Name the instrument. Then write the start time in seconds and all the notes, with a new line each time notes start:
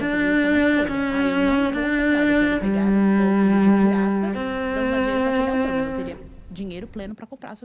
cello
0.00 D4
0.87 C#4
1.73 D4
2.61 G3
4.34 C4